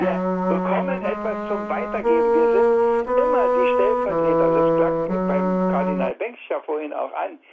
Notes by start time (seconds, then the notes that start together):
0.00 F#3
1.01 G#3
2.02 A#3
3.06 B3
4.08 E3
5.08 F#3